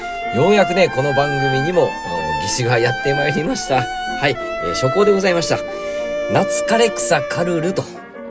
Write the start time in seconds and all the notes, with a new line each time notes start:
0.00 F5
0.87 G5
1.72 A5
2.59 G5
3.49 F#5
4.34 E5
5.24 D5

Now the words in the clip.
ようやくね、この番組にも、夏至がやってまいりました。はい、えー、初行でございました。夏枯れ草カルルと。